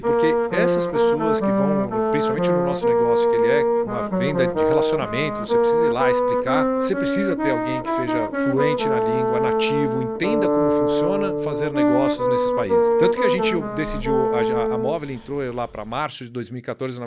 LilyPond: \new Staff \with { instrumentName = "bassoon" } { \time 4/4 \tempo 4 = 128 ais4 f4 ais8 a8 g4 | a4 f4 ais2~ | ais16 gis8 fis8 f8 dis4 gis4 ais16~ | ais8. b4 c'4 cis'4 dis'16~ |
dis'8. e'8 dis'8 cis'8 b8 a4~ a16~ | a4.~ a16 d2~ d16~ | d4 d'4 b4 ais4 | b8 a8 gis4 a2 | }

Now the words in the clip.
Porque essas pessoas que vão, principalmente no nosso negócio, que ele é uma venda de relacionamento, você precisa ir lá explicar, você precisa ter alguém que seja fluente na língua, nativo, entenda como funciona fazer negócios nesses países. Tanto que a gente decidiu, a, a Móvel entrou lá para março de 2014 na